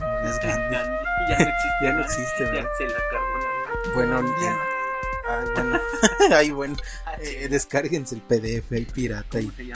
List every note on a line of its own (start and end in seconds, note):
0.00 1.04 D#5
1.04 2.07 F5
2.07 2.59 D#5
2.63 3.13 D5
3.13 3.66 C5
3.68 4.21 A#4
4.21 5.23 C5
5.23 6.28 A#4